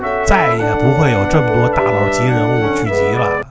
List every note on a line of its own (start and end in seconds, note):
0.00 0.58 C#4
0.00 0.29 F#4
0.00 1.16 A4
0.00 0.58 E5
0.29 0.58 E4
0.58 0.87 D4
0.58 2.60 D4
0.58 1.72 F#5
0.87 1.16 C#4
1.18 1.46 B3
1.18 2.32 B4
1.46 1.75 A3
1.72 2.31 G3
1.72 2.28 E5
2.28 2.88 D4
2.28 2.88 A4
2.28 2.85 F#5
2.60 2.86 C#4
2.85 3.43 G#3
2.85 3.43 B3
2.85 3.43 B4
2.85 3.14 E5
3.15 3.43 D5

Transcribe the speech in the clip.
再也不会有这么多大佬级人物聚集了。